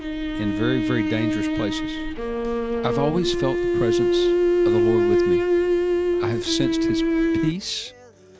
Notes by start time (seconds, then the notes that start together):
0.00 D#4
2.17 A#3
3.22 F4
6.45 E4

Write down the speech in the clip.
in very, very dangerous places. I've always felt the presence of the Lord with me. I have sensed His peace